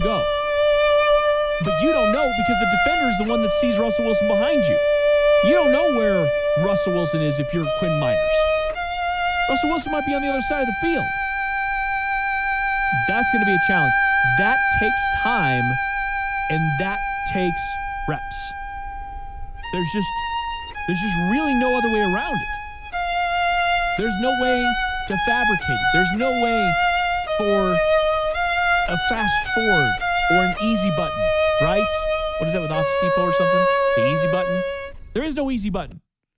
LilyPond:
\new Staff \with { instrumentName = "violin" } { \time 4/4 \tempo 4 = 55 d''4. dis''8 f''4 d''4~ | d''2. dis''4 | f''4 g''2.~ | g''1~ |
g''2 ais''4 gis''4~ | gis''4 f''4 fis''4 gis''8 fis''8 | f''4 dis''4 f''8 fis''16 gis''16 fis''8 f''8 | dis''2 cis''2 | }